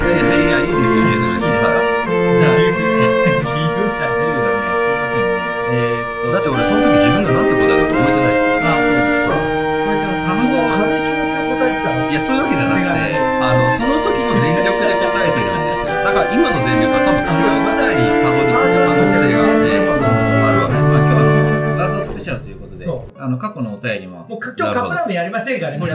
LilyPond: <<
  \new Staff \with { instrumentName = "trumpet" } { \time 4/4 \tempo 4 = 87 ais'4 c''4 d''4 c''4~ | c''4 d''2.~ | d''4. g''4 dis''4 f''8~ | f''4. g''2~ g''8~ |
g''2. a''4 | ais''2. g''4~ | g''2 f''2 | e''8 d''8 e''4 d''2 | }
  \new Staff \with { instrumentName = "violin" } { \time 4/4 f'2 ais'4 a'4 | c''4 ais'2.~ | ais'4. d''4 g'4 c''8~ | c''8 ais'2.~ ais'8~ |
ais'2. c''4 | d''1 | c''4 ais'8 a'2~ a'8~ | a'4. g'8 fis'2 | }
  \new Staff \with { instrumentName = "cello" } { \time 4/4 d'4 f'2.~ | f'1~ | f'4. d'4 dis'4.~ | dis'8 d'4 dis'2~ dis'8~ |
dis'1 | f'2. g'8 f'8 | dis'8 d'8 e'2 d'4~ | d'4 cis'4 a2 | }
  \new Staff \with { instrumentName = "double bass" } { \time 4/4 ais4 a4 ais4 f4 | a4 ais2.~ | ais4. b4 c'8 ais8 gis8~ | gis8 ais4 dis2~ dis8~ |
dis4 dis'4 cis'4 c'4 | ais2. b4 | c'4 cis'4 d'4 f8 g8 | a4 a,4 d2 | }
>>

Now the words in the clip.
いやいやいや、いいですよ、いいですよ、別に。いいですか、はじゃあ自由。自由だ自ね。由だね。すいませんね。えーっと。だって俺その時自分が何て答えたか覚えてないっすもん。ああ、そうですか。はこうやってあの、そんな卵を、軽い気持ちで答えてたの？い。いや、そういうわけじゃなく手紙て、あの、その時の全力で答えてるんですよ。だから今の全力は多分違う答えにたどり着く可能性が、バージョンアップしてるねえなるほど、なるほど。あるわけではいまあ今日はあの、ガーソースペシャルということで、そあの、過去のお便りももうか今日カップラーメンやりませんからね、これ。